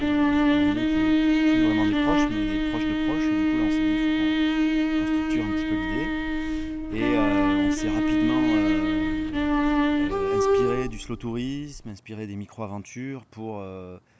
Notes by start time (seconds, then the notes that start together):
0.00 D4
0.75 D#4
1.92 D4
2.30 D#4
6.99 D4
7.76 D#4
9.32 D4
10.10 G4